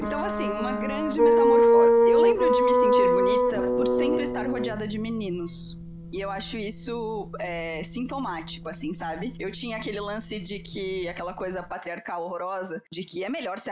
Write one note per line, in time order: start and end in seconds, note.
0.00 1.17 G#3
1.17 2.34 A#3
2.36 3.52 B3
3.52 4.68 B2
4.68 11.73 E3